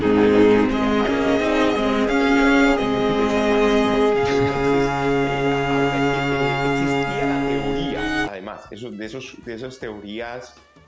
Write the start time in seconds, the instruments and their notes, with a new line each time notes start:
0.00 cello G#2, viola C4, violin D#4 G#4
0.69 cello G#3, violin G#4 D#5
1.06 cello A#3, viola C#4
1.39 cello C4, viola D#4
1.76 cello G#3, viola C4
2.08 cello C#4, viola C#4, violin F5
2.77 cello G#3, viola C4, violin D#5
4.14 cello C#3, viola C#4, violin F5
7.95 viola D#4, violin F#5